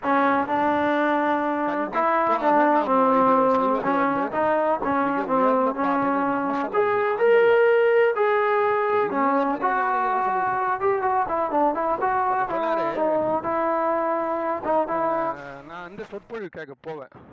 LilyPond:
\new Staff \with { instrumentName = "trombone" } { \time 4/4 \tempo 4 = 125 cis'4 d'2. | e'4 d'4 c'2 | cis'4 dis'4 cis'4 c'4 | cis'2 gis'4 ais'4~ |
ais'4 gis'2 cis'4 | fis'2~ fis'8 g'8 fis'8 e'8 | d'8 e'8 fis'4 e'4 dis'4 | e'2~ e'8 dis'8 e'4 | }